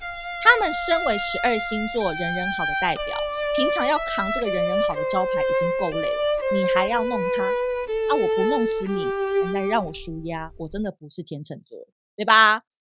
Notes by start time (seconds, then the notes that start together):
0.00 F5
1.99 G5
2.96 D5
3.94 E5
4.44 D5
4.94 C5
5.92 D5
6.40 C5
6.89 B4
7.86 A4
8.86 G4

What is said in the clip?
他们身为十二星座人人好的代表，平常要扛这个人人好的招牌已经够累了，你还要弄他啊！我不弄死你，那让我舒压？我真的不是天秤座，对吧？